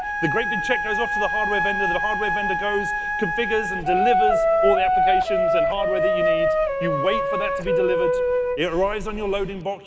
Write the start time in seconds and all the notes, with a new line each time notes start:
0.00 G#5
3.83 F#5
4.29 E5
4.76 F#5
5.25 E5
5.75 D#5
6.67 C#5
7.65 B4